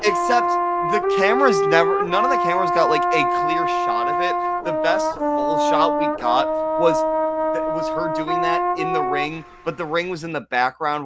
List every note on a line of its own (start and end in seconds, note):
0.00 1.02 F4
1.02 2.05 G4
2.06 4.63 F4
4.63 5.15 D#4
5.15 6.19 D4
6.19 8.26 D#4
8.26 8.77 F4
8.77 9.29 F#4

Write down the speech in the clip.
Except the cameras never, none of the cameras got like a clear shot of it. The best full shot we got was th- was her doing that in the ring, but the ring was in the background